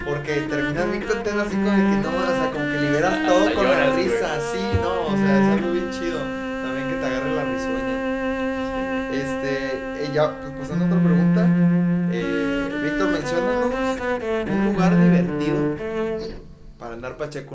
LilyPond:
\new Staff \with { instrumentName = "cello" } { \time 4/4 \tempo 4 = 118 f'8 dis'8 d'8 gis8 ais8 gis8 g4 | c'4 d'4 dis'4 c'4 | ais2 g4 c'4~ | c'1~ |
c'1~ | c'4 f2. | cis'4 d'4 b4 c'8 b8 | a8 g8 f4 d4 a4 | }